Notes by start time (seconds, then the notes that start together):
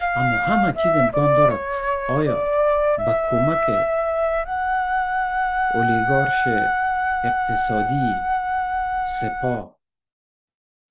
0.00 F5
0.74 E5
1.12 D5
1.49 C#5
2.25 D5
2.97 E5
4.44 F#5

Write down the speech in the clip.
اما همه چیز امکان دارد. آیا به کمک اولیگارش اقتصادی سپاه